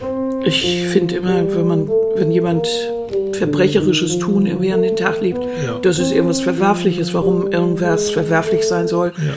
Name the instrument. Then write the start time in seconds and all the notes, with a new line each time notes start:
tuba
0.01 C4
0.62 F3
1.26 G3
1.87 A3
2.51 A#3
3.11 G3
3.43 D3
3.78 D#3
4.08 F3
4.70 A3
5.31 B3
5.97 C4
6.56 F3
7.19 G3
7.81 G#3
8.43 A3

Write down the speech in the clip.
ich finde immer, wenn man, wenn jemand verbrecherisches Tun irgendwie an den Tag legt, Ja. das ist irgendwas Verwerfliches. Warum irgendwas verwerflich sein soll,